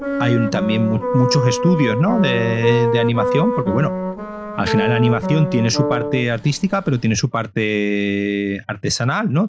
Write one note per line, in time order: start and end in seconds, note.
0.00 0.51 C#4
0.51 0.98 F#3
0.98 2.03 B3
2.07 2.59 F#3
2.60 3.12 A#3
3.13 3.64 B3
3.64 4.15 F#3
4.15 4.64 G#3
4.64 5.16 A3
5.21 5.72 F#3
5.72 6.24 D3